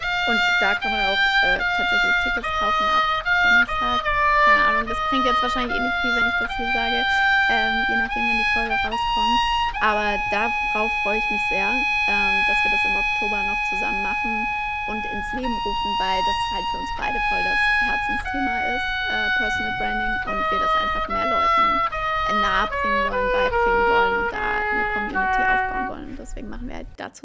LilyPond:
\new Staff \with { instrumentName = "oboe" } { \time 4/4 \tempo 4 = 74 f''4 g''4 f''4 dis''4 | f''8 dis''8 d''4 dis''4 f''4 | g''2 gis''8. g''16 ais''4 | gis''1~ |
gis''2. ais''4~ | ais''4 gis''4. fis''4.~ | fis''4 dis''4 e''4 dis''4 | cis''8 b'8 ais'4 gis'4 fis'4 | }